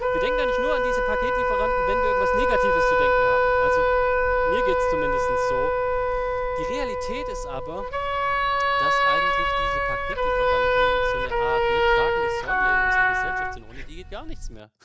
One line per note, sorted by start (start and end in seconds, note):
0.00 7.91 B4
7.91 10.16 C#5
10.16 11.29 B4
11.30 12.43 A#4
12.46 13.60 F#4